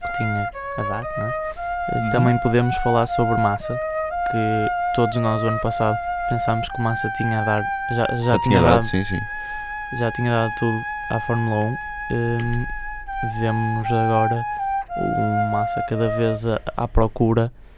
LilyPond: \new Staff \with { instrumentName = "flute" } { \time 4/4 \tempo 4 = 117 f''4 cis''4 dis''4 f''4~ | f''4 fis''4 f''4 dis''4 | f''2 dis''4 f''4~ | f''4 g''2. |
ais''4 gis''2.~ | gis''1~ | gis''4. g''8 gis''4 g''4 | gis''8 g''8 f''2 dis''4 | }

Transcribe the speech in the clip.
que tinha a dar, não é? Uhum. Também podemos falar sobre Massa, que todos nós, o ano passado, pensámos que Massa tinha a dar. Já, já, tinha, dado, sim, sim. já tinha dado tudo à Fórmula 1. Hum, Vemo-nos agora um Massa cada vez a- à procura